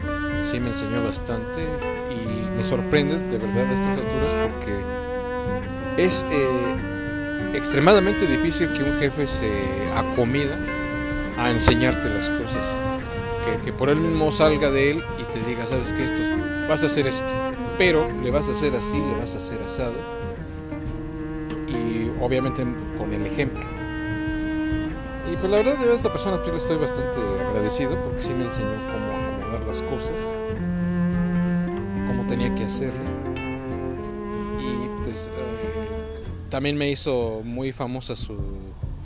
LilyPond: \new Staff \with { instrumentName = "cello" } { \time 4/4 \tempo 4 = 53 d'8 cis'8 b4 fis4 g8 a8 | b4 c'4 d'4 dis'8 d'8 | c'4 d'4 dis'8 d'8 c'8 ais8 | gis4 ais4 dis'8 d'8 c'8 ais8 |
gis4 ais4 dis2~ | dis4 dis'4 c'4 b4~ | b4 c'4 a4 f4 | g4 c4 gis4 a4 | }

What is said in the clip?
Sí me enseñó bastante y me sorprende de verdad a estas alturas porque es eh, extremadamente difícil que un jefe se acomida a enseñarte las cosas. Que, por él mismo salga de él y te diga, sabes que esto, vas a hacer esto, pero le vas a hacer así, le vas a hacer asado. Y obviamente con el ejemplo. Y pues la verdad de esta persona pues le estoy bastante agradecido porque sí me enseñó cómo acomodar las cosas, cómo tenía que hacerle y pues eh, también me hizo muy famosa su